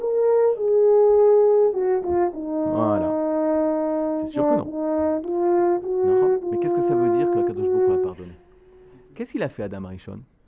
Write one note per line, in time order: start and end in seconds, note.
0.00 0.56 A#4
0.56 1.73 G#4
1.73 2.02 F#4
2.03 2.32 F4
2.33 4.33 D#4
4.33 4.63 D4
4.64 5.23 D#4
5.23 5.81 F4
5.83 6.41 F#4
6.41 7.55 F4
7.55 8.13 F#4